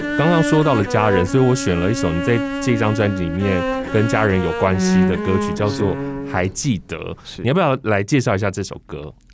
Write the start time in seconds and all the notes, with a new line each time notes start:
0.00 D4
0.62 C#4
0.84 B3
1.26 C#4
3.40 C4
3.87 C#4
4.30 A#3
4.70 F#3
5.15 G#3
5.57 C#3